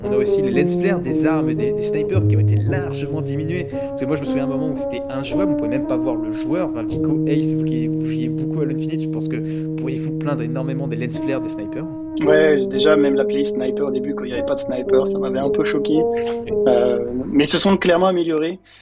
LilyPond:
\new Staff \with { instrumentName = "tuba" } { \time 4/4 \tempo 4 = 113 gis8 g8 f4 dis4 gis4 | gis,4 cis2 cis'4 | c'4 cis'4 d'4 dis'4~ | dis'4 dis2.~ |
dis1~ | dis4 dis'2 g4 | gis2. cis'4 | g4 gis4 ais4 gis4 | }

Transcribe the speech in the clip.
On a aussi les lens flares, des armes, des, snipers qui ont été largement diminués. Parce que moi, je me souviens d'un moment où c'était injouable. On pouvait même pas voir le joueur. Vico, Ace, vous qui vous jouiez beaucoup à l'Infinite, je pense que vous pourriez vous plaindre énormément des lens flares, des snipers. Ouais, déjà, même la playlist sniper au début, quand il n'y avait pas de sniper, ça m'avait un peu choqué. Euh, mais se sont clairement améliorés.